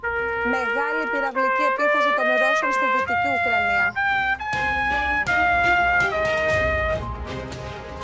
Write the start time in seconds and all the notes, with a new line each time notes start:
0.02 A#4
1.34 C5
1.77 D5
2.19 D#5
2.62 C5
3.06 F5
3.94 G5
4.38 G#5
5.26 F5
6.10 D#5